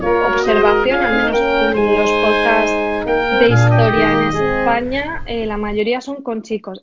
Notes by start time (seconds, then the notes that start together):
0.00 A#3 F4 A#4 C#5
0.22 F#4
0.42 G#3 C5 D#5
0.64 A#4
0.87 C#4 F4 G#4 F5
1.10 C4 D#4
1.30 A#3 C#4 A#4 G5
1.72 G#3 D#4 C5 G#5
3.05 A#3 A#4 G5
3.29 C4
3.47 A#2 D4 G#4 F5
3.70 G4 D#5
3.91 D#3 A#3
4.32 G#3 C4 G#4